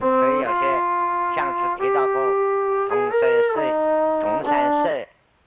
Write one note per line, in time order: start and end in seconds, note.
0.00 0.45 C4
0.45 1.79 F4
1.79 2.90 G4
2.90 3.11 G#4
3.11 3.55 A#4
3.55 4.44 D#4
4.45 4.90 D4